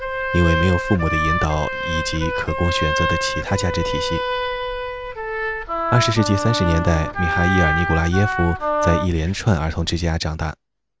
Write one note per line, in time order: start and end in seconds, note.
0.00 0.98 C5
0.98 1.48 D5
1.48 2.19 C5
2.19 2.44 B4
2.46 3.44 C5
3.46 5.15 B4
5.15 5.64 A4
5.67 6.15 E4
6.15 7.13 D4
7.13 8.11 G4
8.11 8.59 F#4
8.59 9.08 D4